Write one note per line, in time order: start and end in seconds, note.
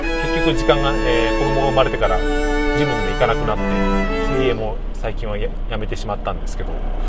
0.00 2.02 E4
0.00 0.52 E4
0.00 0.54 B4
0.00 0.52 G#5
0.52 2.03 A3
0.52 2.01 C#5
0.52 2.02 A5
2.01 4.04 D4
2.01 3.06 D4
2.01 3.52 A4
2.01 3.53 F#5
3.08 3.55 D3
3.55 4.06 G3
3.55 4.06 B4
3.55 4.57 E5
4.06 4.57 A3
4.06 4.57 C#4
4.06 4.31 A4
4.31 4.57 G4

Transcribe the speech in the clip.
結局時間が、えー、子供が生まれてからジムにも行かなくなって水泳も最近はやめてしまったんですけど